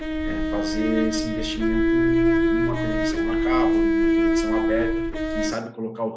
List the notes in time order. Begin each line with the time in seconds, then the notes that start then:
0.00 D#4
1.60 E4
2.73 D#4
3.15 E4
5.14 D#4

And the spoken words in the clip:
é, fazer esse investimento numa televisão a cabo, numa televisão aberta, quem sabe colocar o